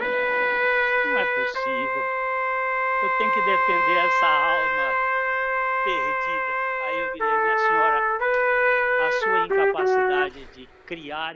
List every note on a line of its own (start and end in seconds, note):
0.00 1.54 B4
1.54 7.18 C5
7.19 8.20 A4
8.20 9.21 B4
9.21 9.46 A4
9.50 9.75 G4
9.78 10.29 F#4